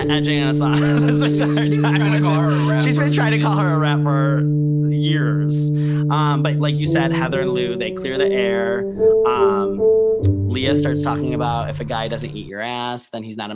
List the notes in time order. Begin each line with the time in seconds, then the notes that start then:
0.00 D3
6.85 E3
7.31 F#3
8.12 G3
8.97 A3
9.35 G3
9.78 A3
10.21 G2
10.64 D3